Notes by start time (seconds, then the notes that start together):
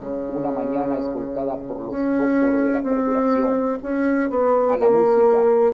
0.00 C#3
1.90 C#4
2.83 C4
3.82 C#4
4.29 B3
4.79 A#3